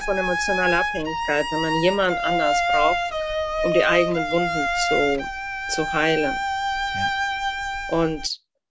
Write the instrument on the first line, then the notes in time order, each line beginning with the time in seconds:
violin
0.00 G#5
1.05 A#5
2.08 F5
3.11 D#5
4.14 F5
5.19 G5